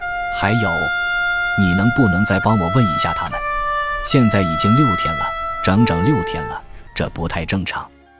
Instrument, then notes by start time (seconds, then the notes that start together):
oboe
0.00 F5
2.47 E5
3.30 D5
4.09 E5
5.75 A4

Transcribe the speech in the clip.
还有。”你能不能再帮我问一下他们？现在已经六天了，整整六天了，这不太正常。